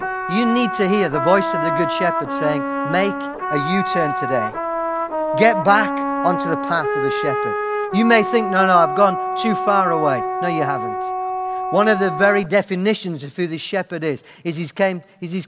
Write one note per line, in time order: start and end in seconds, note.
0.00 1.12 F#4
1.12 2.25 E4
2.25 3.38 C#4
3.39 4.52 F#4
4.53 5.10 E4
5.10 5.66 D#4
5.66 6.79 C#4
6.80 7.90 G#4
7.90 12.43 F#4